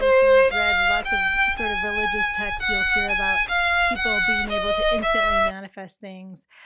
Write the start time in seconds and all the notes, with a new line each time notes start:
0.00 C5
0.50 F5
1.04 G5
1.57 G#5
2.59 F#5
3.08 G#5
3.48 F5
3.95 F#5
4.49 D#5
5.02 E5